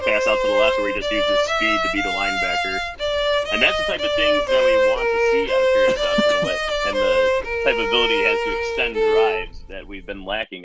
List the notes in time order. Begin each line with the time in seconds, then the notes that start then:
0.00 C5
1.01 D5
1.47 E5
1.95 F5
2.99 D5
3.45 D#5
3.98 D5
4.47 C5
4.96 A#4
5.47 C5
5.96 D5
6.44 D#5
6.69 D5
6.92 C5
7.44 A#4
8.94 A4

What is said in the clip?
pass out to the left where he just used his speed to beat a linebacker. And that's the type of things that we want to see out of Kerryon Johnson and and the type of ability he has to extend drives that we've been lacking